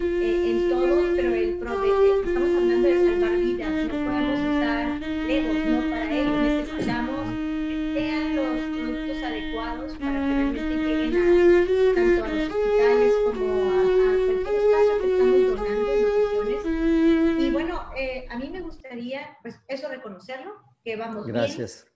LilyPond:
\new Staff \with { instrumentName = "viola" } { \time 4/4 \tempo 4 = 108 f'2. g'4 | f'2~ f'8 dis'8 d'4~ | d'4 dis'2 d'4 | dis'1~ |
dis'2 cis'4 dis'4 | f'4 fis'8 f'8 dis'8 gis'4. | fis'2 gis'4 fis'4 | gis'2 e'2 | }